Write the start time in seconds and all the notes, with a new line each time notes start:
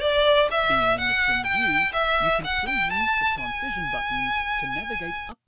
0.00 D5
0.51 E5
0.98 F#5
1.43 G5
1.92 E5
2.44 F#5
2.66 G5
2.90 A5
3.37 G#5